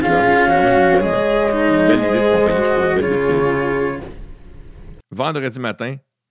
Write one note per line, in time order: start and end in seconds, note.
0.00 1.00 C#4
0.00 0.49 F4
0.00 0.48 G#4
0.00 1.01 F5
0.48 0.99 F#4
0.48 1.98 C#5
1.00 3.00 G#3
1.00 1.50 G#4
1.00 3.00 D#5
1.50 1.98 D#4
1.98 2.48 G#4
1.98 2.97 C5
2.49 2.99 F#4
2.97 4.00 C#3
2.97 4.01 F4
2.97 3.97 G#4
2.97 4.00 C#5